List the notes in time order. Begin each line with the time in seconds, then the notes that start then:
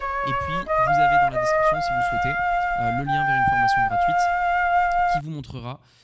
0.00 C#5
0.66 D#5
0.86 F5
1.32 D#5
1.73 F5
3.06 G5
3.89 F5